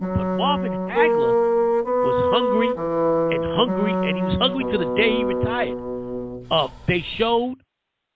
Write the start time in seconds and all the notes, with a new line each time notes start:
0.00 F#3
0.93 A#3
1.84 B3
2.75 E3
3.65 F#3
4.57 B2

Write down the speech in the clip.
But Marvin Hagler was hungry and hungry, and he was hungry to the day he retired. Uh, they showed